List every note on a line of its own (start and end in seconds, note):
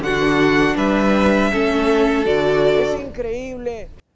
0.00 0.74 D3
0.00 0.76 F#4
0.00 0.76 F#5
0.06 1.52 D4
0.76 1.51 G3
0.76 1.50 B4
0.76 2.25 E5
1.51 2.25 A3
1.51 2.25 C#4
1.51 3.00 A4
2.25 3.00 D3
2.25 2.99 F#4
2.25 3.00 D5